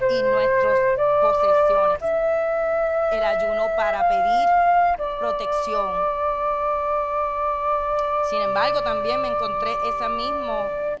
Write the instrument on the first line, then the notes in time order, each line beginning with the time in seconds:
flute
0.00 C5
0.97 D5
2.00 E5
3.97 F5
4.97 D5